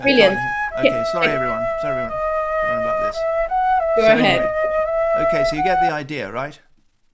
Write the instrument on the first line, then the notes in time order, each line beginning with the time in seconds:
flute
0.00 G#5
0.70 E5
2.08 D#5
3.13 E5
3.48 F#5
3.80 E5
4.16 D#5
4.85 E5
5.55 F#5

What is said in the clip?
Brilliant. Okay. Sorry, everyone. Sorry, everyone. Everyone about this. Go So ahead. anyway, okay, so you get the idea, right?